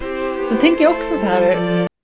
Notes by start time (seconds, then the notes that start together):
0.00 C4 E4 G4 C5
0.36 B3
0.75 A3 A4
1.15 G3
1.51 F3 F4 D5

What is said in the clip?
så tänker jag också så här